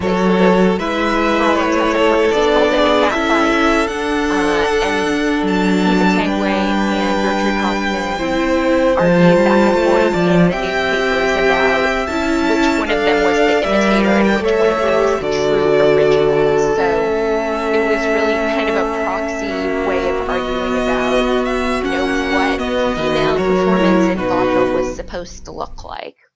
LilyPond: <<
  \new Staff \with { instrumentName = "violin" } { \time 4/4 \tempo 4 = 77 cis''4 e''4 cis''4 d''4 | e''4 fis''2 a''4 | g''2.~ g''8 a''8~ | a''4. g''2 a''8~ |
a''8 f''4 e''8 f''16 g''16 e''4 d''8~ | d''4. e''2~ e''8~ | e''2 dis''4. e''8 | fis''4 dis''4 cis''4 b'4 | }
  \new Staff \with { instrumentName = "violin" } { \time 4/4 a'4 b'4. a'4 gis'8 | a'1 | b'2~ b'8 c''4.~ | c''4 d''8 e''2~ e''8~ |
e''8 d''2 cis''4 a'8~ | a'1~ | a'4 fis'2.~ | fis'4. b'8 ais'4 fis'4 | }
  \new Staff \with { instrumentName = "viola" } { \time 4/4 fis'4 e'2 d'4 | e'4 d'2.~ | d'2~ d'8 e'4 f'8~ | f'4. g'2 e'8~ |
e'8 a'4 ais'4 a'8 g'8 fis'8~ | fis'4. cis'2~ cis'8~ | cis'2 b2 | cis'4 b8 fis'4 e'8 dis'4 | }
  \new Staff \with { instrumentName = "cello" } { \time 4/4 fis4 gis4 a4 b4 | cis'4 d'2 fis4 | g2~ g8 c'4 f8 | g8 a8 f8 c'2 cis'8~ |
cis'8 d'4 g4 a4 d8~ | d4. a2~ a8~ | a4 ais4 b2 | ais4 b8 dis8 fis4 b,4 | }
>>